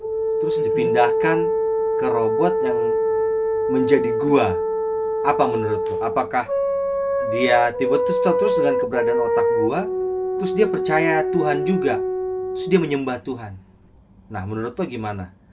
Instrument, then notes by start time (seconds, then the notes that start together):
horn
0.00 A4
6.45 C#5
7.72 B4
8.92 A#4
9.73 F#4